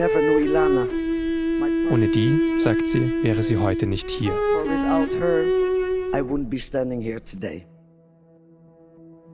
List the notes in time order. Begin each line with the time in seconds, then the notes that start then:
0.00 A4
0.44 F#4
0.90 E4
3.99 F#4
4.25 G#4
4.65 C#4
5.06 F#4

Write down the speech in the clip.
Also Ohne die, sagt sie, wäre sie heute nicht hier.